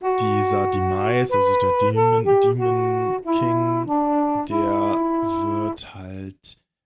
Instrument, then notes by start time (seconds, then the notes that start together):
saxophone
0.01 F#4
1.29 B4
1.93 A4
2.22 G4
2.56 F#4
3.22 E4
3.85 D4
4.47 E4